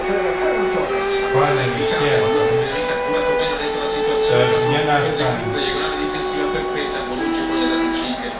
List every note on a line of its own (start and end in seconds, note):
0.01 0.87 F#4
0.87 1.77 G4
1.77 2.66 A4
2.71 3.57 B4
3.57 5.36 A4
5.40 7.17 F#4
7.17 8.07 E4